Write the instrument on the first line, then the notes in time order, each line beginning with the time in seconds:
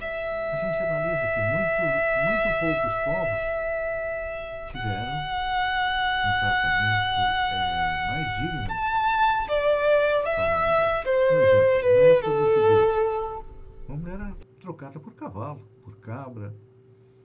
violin
0.00 E5
4.73 F#5
8.68 A5
9.48 D5
10.25 E5
11.05 C5
11.82 B4
12.22 A4